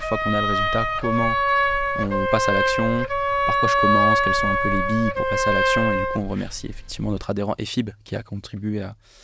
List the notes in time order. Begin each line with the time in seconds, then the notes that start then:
0.00 D#5
1.02 C#5
2.09 C5
3.08 C#5
5.14 C5